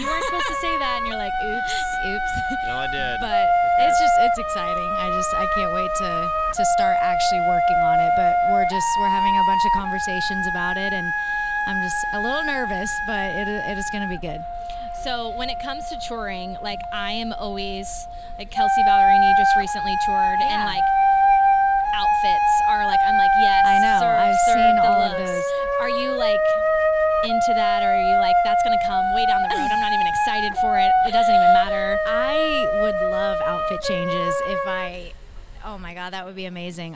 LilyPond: \new Staff \with { instrumentName = "flute" } { \time 4/4 \tempo 4 = 55 cis''4 fis''2 f''4 | dis''2 f''2 | ais''4 gis''2.~ | gis''4 f''2.~ |
f''4 g''4 gis''4 g''4 | gis''4 g''4 f''4 cis''4 | dis''4 f''4. fis''8 gis''4 | fis''8 f''8 dis''2 cis''4 | }